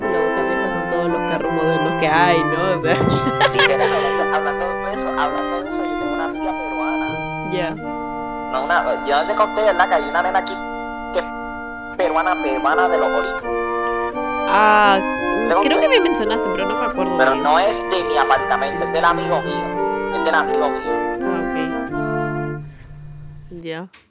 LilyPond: <<
  \new Staff \with { instrumentName = "oboe" } { \time 4/4 \tempo 4 = 85 a'4. b'8 c''4 d''4 | e''4 d''2 dis''4 | f''4 g''2 f''4~ | f''1~ |
f''4 g''4 f''4 d''4 | g''4 gis''4 g''4 f''4 | dis''4 d''2 c''4 | ais'4 a'4 g'4 f'4 | }
  \new Staff \with { instrumentName = "flute" } { \time 4/4 e'4 f'4 g'4 a'8 b'8 | c''4 b'2 c''4 | ais'1~ | ais'1~ |
ais'2 c''4 ais'4 | d''4 c''4 ais'4 c''8 d''8 | g'8 a'8 ais'2~ ais'8 a'8~ | a'8 g'4 f'4 e'8 f'4 | }
  \new Staff \with { instrumentName = "saxophone" } { \time 4/4 c'4. d'8 e'4 f'4 | g'1 | f'4 dis'2 d'4~ | d'1~ |
d'4 dis'8 d'8 c'4 f'4 | d'4 dis'8 f'8 g'8 f'8 dis'8 d'8 | dis'4 f'4 g'4. d'8~ | d'8 e'16 d'16 c'8 d'8 g8 c'16 ais16 a4 | }
  \new Staff \with { instrumentName = "tuba" } { \time 4/4 a8 g8 f4 e4 d4 | c4 g2 c'8 d'8 | dis'8 d'8 dis'4 dis4 ais4~ | ais1~ |
ais4 dis'4 a4 ais4 | b4 c'8 d'8 dis'4 a8 b8 | c'4 ais8 a8 g8 f8 e8 f8 | g4 a8 ais8 c'4 d4 | }
>>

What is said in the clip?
con la boca abierta con todos los carros modernos que hay, ¿no? O sea, Literal, hablando, hablando de eso, hablando de eso, yo tengo una amiga peruana. ya. No, una, yo no te conté, ¿verdad? Que hay una nena aquí que es peruana, peruana de los olivos. Ah, mm, creo que- que me mencionaste, pero no me acuerdo Pero bien. no es de mi apartamento, es del amigo mío. Es del amigo mío. Ah, ok. Ya.